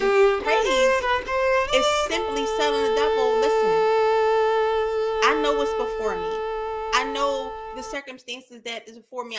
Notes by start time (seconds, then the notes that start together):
0.00 G4
0.44 A4
0.64 C5
1.01 B4
1.26 C5
1.67 D5
2.10 A4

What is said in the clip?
And praise is simply telling the devil, listen, I know what's before me. I know the circumstances that is before me.